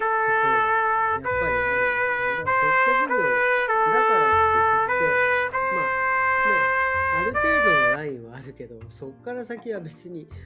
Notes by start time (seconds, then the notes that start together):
0.00 A4
1.24 B4
2.45 C5
3.09 B4
3.67 A4
4.88 B4
5.52 C5
7.33 D5